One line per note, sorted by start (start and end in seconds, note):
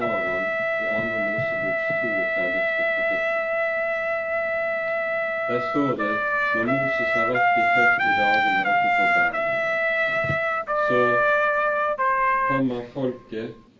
0.00 5.98 E5
5.98 6.65 D5
6.67 7.33 E5
7.34 7.99 F5
7.99 8.65 G5
8.65 9.31 F5
9.32 10.66 E5
10.67 11.98 D5
11.98 12.64 C5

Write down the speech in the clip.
Aron i 2. Moseboks 32. kapittel. Der står det når Moses har vært de 40 dagene oppe på bergen, så kommer folket